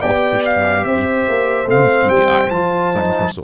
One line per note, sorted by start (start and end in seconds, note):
0.00 0.85 B3
0.00 1.66 G4
0.00 0.83 D5
0.00 0.42 G5
0.45 0.84 F5
0.84 1.27 C4
0.84 3.32 C5
0.84 1.67 E5
1.28 1.65 A#3
1.65 2.07 A3
1.65 2.49 C4
1.65 2.09 F5
2.09 2.49 G3
2.09 2.49 G5
2.49 3.32 F3
2.49 2.94 F4
2.49 3.32 A5
2.94 3.32 D#4